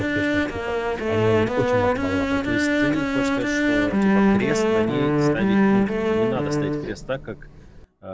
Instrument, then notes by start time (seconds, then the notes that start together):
cello
0.00 D4
0.49 A#3
0.99 A3
1.47 B3
1.96 C#4
2.44 D4
2.94 C#4
3.41 D4
3.91 G3
4.40 A3
4.88 D3
5.38 G3
5.87 A3
6.35 D3